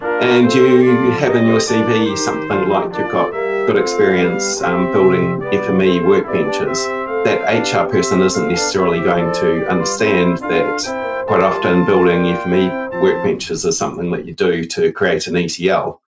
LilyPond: <<
  \new Staff \with { instrumentName = "trumpet" } { \time 4/4 \tempo 4 = 144 ais'4 c''4 d''4 dis''4 | d''4 c''2 d''4 | e''4 f''2 e''4~ | e''4 d''4 c''4 d''4 |
e''4 f''2 e''4 | f''4 e''4 d''2 | c''4 f''4 g''4 a''4~ | a''4 g''2 a''4 | }
  \new Staff \with { instrumentName = "horn" } { \time 4/4 f'4. g'8 a'4 g'4 | f'8 ais'4. a'8 g'8 f'4 | g'4 f'4 g'2~ | g'4. f'8 e'8 a'8 g'4~ |
g'4 a'4 g'2 | a'4 g'8 c''4. b'4 | c''4 a'4 c''4. ais'8 | c''8 a'8 d''4 c''2 | }
  \new Staff \with { instrumentName = "trombone" } { \time 4/4 d'4 c'4 f'4 ais8 c'8 | d'4 g'4 f'8 dis'8 d'8 c'8 | ais4 c'4 g4 c'4~ | c'4 b4 c'8 f'8 e'8 d'8 |
c'2 d'4 c'4~ | c'8 d'8 e'8 g'8 a'4 g'8 f'8 | e'4 f'4 e'4 f'4~ | f'2 e'4 c'4 | }
  \new Staff \with { instrumentName = "tuba" } { \time 4/4 ais4 a4 g8 f8 g8 a8 | ais4 dis4 f4 ais8 a8 | g4 a4 b4 c'4 | c4 g4 a4 b4 |
c'4 a4 b4 c'4 | a8 b8 c'8 e8 f4 g4 | c'4 d'4 c'8 ais8 a8 g8 | f4 ais4 c'4 f4 | }
>>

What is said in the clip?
and you have in your CV something like you've got good experience um, building FME workbenches, that HR person isn't necessarily going to understand that quite often building FME workbenches is something that you do to create an ETL.